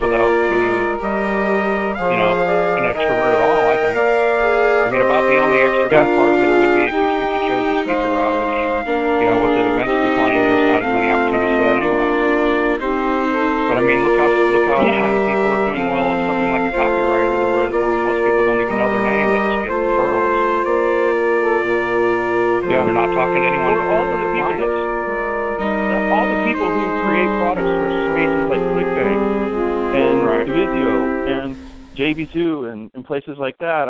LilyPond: <<
  \new Staff \with { instrumentName = "trumpet" } { \time 4/4 \tempo 4 = 61 d''4 dis''4 f''4 g''4 | f''4 dis''4 f''4 g''4 | f''2 dis''4 f''8 dis''8 | d''4 c''4 d''4 e''4 |
f''2 d''4 dis''4 | c''4 d''2 c''4~ | c''4 d''4 dis''4 c''4 | ais'4 gis'2 g'4 | }
  \new Staff \with { instrumentName = "saxophone" } { \time 4/4 ais'2 c''8 d''8 dis''4 | d''4 c''4 ais'8 gis'8 g'4 | c''4 ais'8 gis'8 g'4 f'4~ | f'4 g'8 a'8 ais'2 |
a'4 c''4 ais'2 | c''4. ais'16 a'16 ais'4 a'4~ | a'4 ais'2 gis'4 | g'2 f'4 e'4 | }
  \new Staff \with { instrumentName = "viola" } { \time 4/4 f'4 g'4 gis'4 ais'4~ | ais'8 gis'8 g'4 f'4 dis'4~ | dis'4 d'4 dis'8 d'8 c'4 | d'4 dis'4 f'4 g'4 |
c'4 f'2 g'4 | f'1~ | f'2 dis'2 | cis'4 c'2. | }
  \new Staff \with { instrumentName = "bassoon" } { \time 4/4 ais8 gis8 g4 f4 dis4 | ais4 c'4 d'4 dis'4 | gis4 ais4 c'8 ais8 a4 | ais4 c'4 ais4 g4 |
f4 a4 ais4 g4 | a4 ais4 ais,4 f4~ | f4 ais8 gis8 g4 gis8 g8 | f8 e8 f8 g8 gis8 ais8 c'4 | }
>>